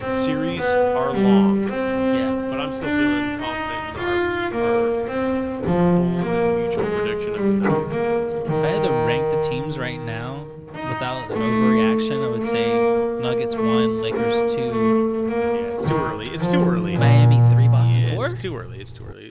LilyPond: \new Staff \with { instrumentName = "double bass" } { \time 4/4 \tempo 4 = 106 c'4 b4 g4 c'4~ | c'4 d'4 dis'4 f'4 | ais4 c'4 f4 ais4 | gis4 g8 dis8 ais4 dis4~ |
dis2. dis'4 | a2 ais2 | a4 ais4 a4 ais4 | dis4 f4 ais,2 | }